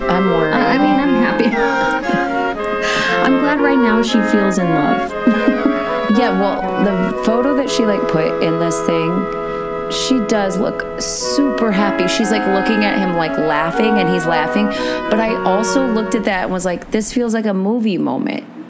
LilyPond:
<<
  \new Staff \with { instrumentName = "flute" } { \time 4/4 \tempo 4 = 118 e''4 f''8 g''8 gis''4 g''4 | f''4 dis''4 f''8 dis''8 cis''4 | dis''4 f''4 dis''4 e''4 | fis''4. e''8 dis''4 e''4~ |
e''1~ | e''2 dis''4 e''4 | fis''4 gis''4 e''4 fis''4 | dis''2 cis''2 | }
  \new Staff \with { instrumentName = "oboe" } { \time 4/4 c''2. ais'4 | gis'8 ais'8 c''2 ais'4 | gis'4 cis''4 c''4 cis''4~ | cis''4 b'8 ais'8 b'2~ |
b'1~ | b'2. gis'4~ | gis'2. fis'4~ | fis'4 b'4 ais'2 | }
  \new Staff \with { instrumentName = "clarinet" } { \time 4/4 g'4 c'4 f'8 dis'8 cis'8 dis'8 | f'8 fis'8 gis'4 a'4 f'8 fis'8 | dis'4 f'8 fis'8 gis'2 | cis'4 fis'2 gis'4~ |
gis'1~ | gis'2 fis'4 e'4 | dis'2 cis'2 | b8 cis'8 dis'8 e'8 fis'2 | }
  \new Staff \with { instrumentName = "bassoon" } { \time 4/4 c'8 ais8 gis8 g8 f4 ais8 c'8 | cis'4 gis4 f4 ais4 | c'4 cis'4 gis4 cis'8 b8 | ais8 gis8 fis4 b4 e4~ |
e1~ | e2 b4 cis'4 | c'2 cis'4 ais4 | b4 b,4 fis2 | }
>>